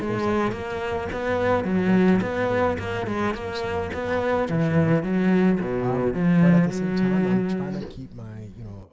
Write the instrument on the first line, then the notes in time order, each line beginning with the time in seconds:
cello
0.00 G#3
0.52 A#3
1.12 B3
1.64 F#3
2.21 B3
2.78 A#3
3.06 G#3
3.34 A#3
3.93 B3
4.48 E3
5.03 F#3
5.60 B2
6.14 F3
6.69 F#3